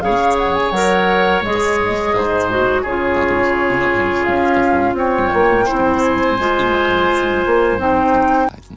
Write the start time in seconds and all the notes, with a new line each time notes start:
0.00 C#3 G#4 C#5 F5
0.37 F#5
0.54 G#5
0.71 F#3 A#4 F#5
1.43 G#3 G#4 D#5
2.13 G#2 C5
2.49 F#4
2.81 C#3 F4 G#4 C#5
4.23 C#4 F5
4.93 C4 C#5 G5
5.33 A#3
5.65 E4 C5
5.72 C4
6.02 G#5
6.39 G#3 F4
7.45 A#3
7.77 C4 D#4 G5